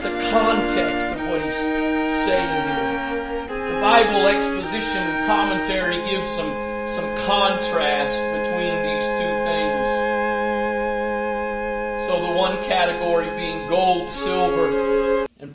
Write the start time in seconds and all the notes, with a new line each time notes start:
0.00 A#3 D4 F4 F5
1.14 D#4 A#4 G5
2.33 A#3 C#4
3.47 C4 D#4 G#4 G#5
4.07 C#4
4.62 D#4 A#4 G5
5.79 G#3 C5 G#5
14.14 C#4 G#4 C#5
14.72 C5